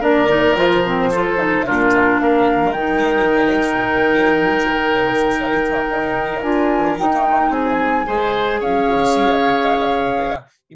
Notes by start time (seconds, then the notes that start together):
0.00 A#3 D4 A#4 D5
0.27 D#4
0.55 F3 F4 C5
0.85 C4
1.11 F4 A4
1.37 D#4
1.65 A#2 D4 F4 A#4
2.19 A#3 A#4 F5
2.71 D#3 D#4 G5
5.89 D#4
6.41 D4 F4 G#5
6.96 D#4 G5
7.50 C4 G#4 G#5
8.05 G#3 G#4 C5
8.60 C#4 C#5 F5